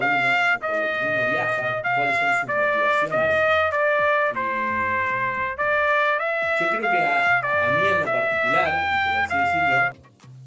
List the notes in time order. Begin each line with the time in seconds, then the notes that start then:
0.00 F5
0.61 D#5
1.83 F5
2.47 D5
3.10 D#5
3.71 D5
4.35 C5
5.57 D5
6.19 E5
6.82 F5
7.42 D5
8.05 E5
8.65 G5
9.29 F5